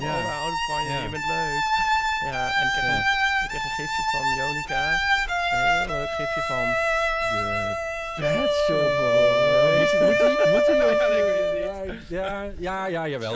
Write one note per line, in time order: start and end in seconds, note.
0.00 1.14 A#5
1.14 2.32 A5
2.32 3.49 G5
3.49 4.66 A5
4.68 5.27 G5
5.28 5.87 F5
5.88 8.21 E5
8.21 11.74 D5